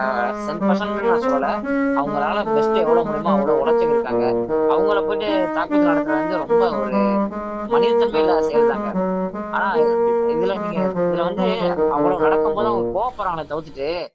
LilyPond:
\new Staff \with { instrumentName = "bassoon" } { \time 4/4 \tempo 4 = 148 gis4. g8 gis8 ais8 c'8 gis8 | cis'4 gis4 a4 ais8 gis8 | g8 dis8 ais4 ais,4 dis4~ | dis4 dis'4 d'4 dis'4 |
ais8 gis8 g4 gis4 ais4 | dis4 ais8 gis8 fis4 gis4 | ais2 gis8 fis8 f4 | fis8 f8 dis8 d8 dis4 ais,4 | }